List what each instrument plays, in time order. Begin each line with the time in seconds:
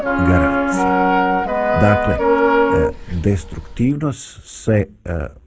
0.00 bassoon C#3, clarinet C#4, oboe F4, flute C#5
0.71 bassoon F#3, oboe A#4, flute F#5
1.44 bassoon G#3, clarinet B3, oboe B4, flute D#5
2.17 bassoon A#3, clarinet C#4, oboe A#4, flute C#5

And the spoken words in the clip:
garancija. Dakle, e, destruktivnost se e,